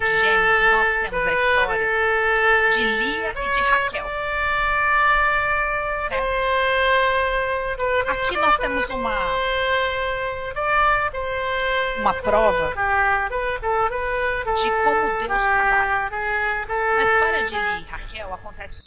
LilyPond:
\new Staff \with { instrumentName = "oboe" } { \time 4/4 \tempo 4 = 108 a'2 b'4 a'4~ | a'2 cis''4 d''4~ | d''2. c''4~ | c''2 b'8 c''8 d''8 b'8 |
c''2. d''4 | c''2 b'4 g'4 | b'8 a'8 b'4 a'4. g'8~ | g'4 gis'4 a'4. gis'8 | }